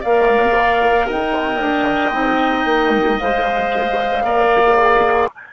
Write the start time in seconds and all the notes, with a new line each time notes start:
0.00 A#3 A#4 D5 F5
1.07 D#4 D#5 G5
1.60 D4
2.12 C4 D#4
2.64 A#3
3.19 G#3 C5 F5
4.23 A#3 A#4 D5
4.77 G#4